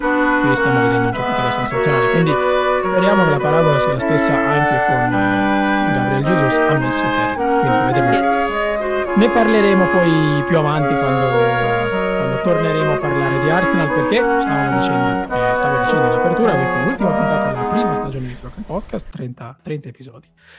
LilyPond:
<<
  \new Staff \with { instrumentName = "flute" } { \time 4/4 \tempo 4 = 106 b'4 fis''4 e''2 | d''4 cis''4 d''4 e''4 | fis''4 g''2 dis''4 | gis''4 fis''4 f''4 dis''4 |
cis''2. f''4~ | f''4 dis''2 cis''4~ | cis''4 fis''2 dis''8 cis''8 | b'4 cis''4 dis''4 gis'4 | }
  \new Staff \with { instrumentName = "oboe" } { \time 4/4 fis'2 b'4 cis''4 | b'4 ais'4 b'4 a'4~ | a'4 b'2 g'4 | c''4 ais'4 gis'8 cis''4 c''8 |
gis'2. cis''4~ | cis''2 c''4 gis'4~ | gis'4 fis'8 gis'8 ais'4 fis'4~ | fis'4 gis'4 ais'4 dis'4 | }
  \new Staff \with { instrumentName = "clarinet" } { \time 4/4 d'4 cis'4 b4 fis'4~ | fis'2. e'4 | d'2. dis'4~ | dis'4 cis'8 dis'8 f'16 fis'16 gis'4 fis'8 |
f'2. gis'4 | ais'2 gis'8 fis'8 f'4 | e'8 dis'8 cis'2 b4~ | b2 ais4 b4 | }
  \new Staff \with { instrumentName = "bassoon" } { \time 4/4 b4 ais4 gis4 ais4 | b4 fis4 b4 cis'4 | d'4 g2 c'8 ais8 | gis4 ais8 c'8 cis'4 gis4 |
cis2. cis'8 c'8 | ais8 gis8 fis4 gis4 cis4 | cis'8 b8 ais8 gis8 fis4 b4 | dis4 f4 g4 gis4 | }
>>